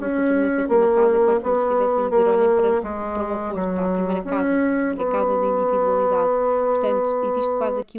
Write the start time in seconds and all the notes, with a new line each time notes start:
0.00 C#4
0.68 A#3
1.43 B3
2.10 A#3
2.82 G#3
3.55 F#3
4.24 C#4
4.97 B3